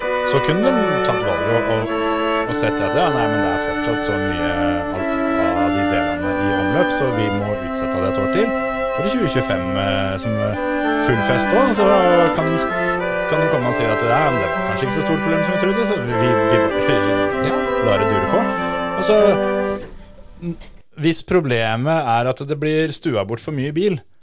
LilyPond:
<<
  \new Staff \with { instrumentName = "violin" } { \time 4/4 \tempo 4 = 97 d''2. cis''4 | fis''1 | e''4 f''4 g''4. f''8 | e''1~ |
e''8 d''8 g''2 f''4 | e''4 d''4 e''2 | d''2 c''4 d''4 | e''2 d''2 | }
  \new Staff \with { instrumentName = "trumpet" } { \time 4/4 b'4 a'4 b'4 a'4~ | a'1~ | a'2 g'2~ | g'1~ |
g'4. a'8 b'4 a'4 | g'8 a'8 b'4 c''2 | b'2 a'4 g'4~ | g'4 a'2 g'4 | }
  \new Staff \with { instrumentName = "cello" } { \time 4/4 fis'2 e'2 | d'1 | e'4 d'2. | c'1~ |
c'4 d'4 e'8 d'8 c'8 d'8 | e'8 f'8 g'2.~ | g'2 e'4 d'4 | c'2. b4 | }
  \new Staff \with { instrumentName = "bassoon" } { \time 4/4 b4 fis4 gis4 a4 | d2. d'4 | cis'4 d'4 b2 | c'1~ |
c'4 b8 a8 g4 a8 b8 | c'8 f4 e8 d4 e8 fis8 | g2 a4 b4 | c'8 b8 a8 g8 f4 g4 | }
>>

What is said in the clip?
Så kunne de tatt valget og, og, og sett at ja, nei, men det er fortsatt så mye av, av de delene i omløp, så vi må utsette det et år til. For i 2025 eh, som eh, full fest òg, så kan de, kan de komme og si at det var kanskje ikke så stort problem som vi trodde, så vi, vi bare Ja. lar det dure på. Og så Hvis problemet er at det blir stua bort for mye bil,